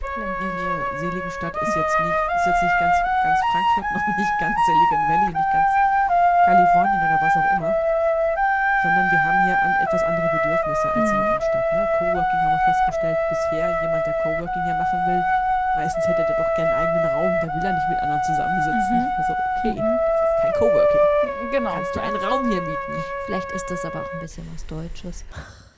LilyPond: \new Staff \with { instrumentName = "flute" } { \time 4/4 \tempo 4 = 79 cis''2 dis''4 f''4 | fis''8 ais''8 gis''4 ais''8 gis''8 g''4 | f''4 g''4 e''4 g''4~ | g''4 e''4 dis''4 e''4 |
fis''4 e''2 fis''4~ | fis''4 e''2 fis''4~ | fis''2 e''4 d''4 | cis''1 | }